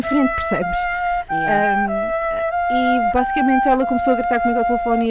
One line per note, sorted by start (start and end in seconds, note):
0.02 0.60 E5
0.60 1.23 F5
1.28 1.87 G5
1.87 2.50 E5
2.51 3.14 F5
3.15 3.78 G5
3.80 5.06 F5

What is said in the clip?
frente, percebes? Yeah. Um, e basicamente ela começou a gritar comigo ao telefone